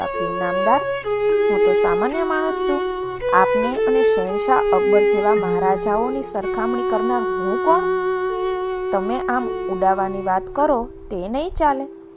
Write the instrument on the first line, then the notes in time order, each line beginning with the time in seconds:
violin
0.00 C#5
1.03 G#4
2.12 F#4
3.20 B4
3.75 A4
4.27 G#4
6.40 F#4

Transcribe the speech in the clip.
આપ્યો, નામદાર, હું તો સામાન્ય માણસ છું. આપને અને શહેનશાહ અકબર જેવા મહારાજાઓની સરખામણી કરનાર હું કોણ? તમે આમ ઉડાવવાની વાત કરો તે નહીં ચાલે.